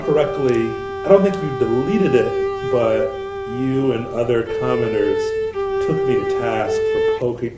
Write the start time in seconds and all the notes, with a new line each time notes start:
0.00 G4
4.46 A4
5.53 G4
6.65 A4